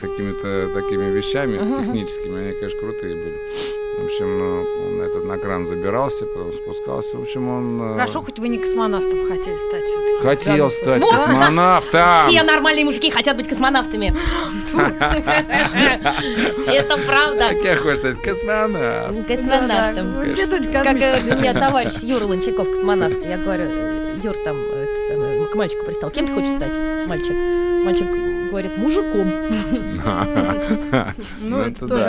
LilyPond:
\new Staff \with { instrumentName = "viola" } { \time 4/4 \tempo 4 = 62 g'2 gis'2~ | gis'1~ | gis'8. fis'4 gis'4 ais'4 gis'16~ | gis'4.~ gis'16 dis'2~ dis'16~ |
dis'8. gis'2 ais'4 dis'16~ | dis'2. fis'4 | dis'4 gis'2 cis'8 dis'8 | f'4. dis'4. d'4 | }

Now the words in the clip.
какими-то такими вещами uh-huh. техническими, они, конечно, крутые были. В общем, ну, он этот на кран забирался, потом спускался. В общем, он... Э, Хорошо, хоть вы не космонавтом хотели стать все-таки. Хотел стать вот, космонавтом! Все нормальные мужики хотят быть космонавтами. Это правда. Как я хочу стать космонавтом. Космонавтом. Как э, меня товарищ Юра Лончаков, космонавт. Я говорю, э, Юр, там, к мальчику пристал. Кем ты хочешь стать, мальчик? Мальчик говорит, мужиком. Ну, это тоже